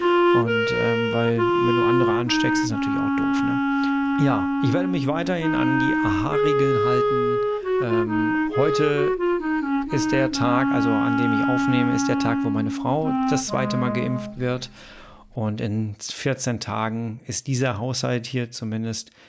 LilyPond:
\new Staff \with { instrumentName = "clarinet" } { \time 4/4 \tempo 4 = 134 f'4 ais'2 f'4~ | f'4 dis'4 cis'2~ | cis'1 | dis'2 gis'2~ |
gis'4 fis'8 f'8 dis'4 gis'4 | fis'8 f'8 dis'8 cis'8 dis'4 cis'4~ | cis'1~ | cis'4 c'4 gis2 | }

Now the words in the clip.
Und ähm, weil, wenn du andere ansteckst, ist natürlich auch doof, ne? Ja, ich werde mich weiterhin an die AHA-Regeln halten. Ähm, heute ist der Tag, also an dem ich aufnehme, ist der Tag, wo meine Frau das zweite Mal geimpft wird. Und in 14 Tagen ist dieser Haushalt hier zumindest